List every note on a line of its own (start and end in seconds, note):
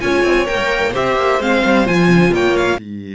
0.00 0.23 C#4
0.00 0.45 F4
0.00 0.91 C#5
0.00 0.46 G#5
0.23 0.46 C4
0.45 0.95 A#3
0.45 0.92 A#4
0.45 0.93 G5
0.91 1.16 C4
0.91 1.40 G4
0.91 2.31 C5
0.91 1.41 E5
1.16 1.39 A#3
1.39 1.62 G#3
1.39 1.85 C4
1.39 1.87 F5
1.64 1.87 G3
1.85 2.32 F3
1.85 2.78 F4
1.85 2.33 G#5
2.32 2.78 A#3
2.32 2.78 C#5
2.32 2.56 G5
2.56 2.78 F5